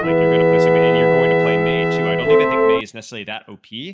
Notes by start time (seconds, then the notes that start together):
0.00 E3 B3 E5
0.06 G#4
2.24 A3 C4 A4